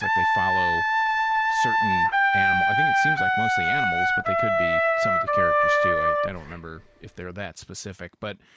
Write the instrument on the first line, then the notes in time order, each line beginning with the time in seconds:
trumpet
0.00 A5
2.11 G5
3.16 F#5
4.24 E5
5.27 D5